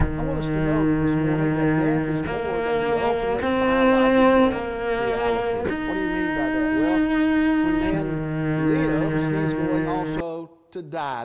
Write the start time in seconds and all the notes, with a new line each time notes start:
0.00 D#3
2.26 A#3
3.41 C4
4.52 A#3
5.69 D#4
7.92 D#3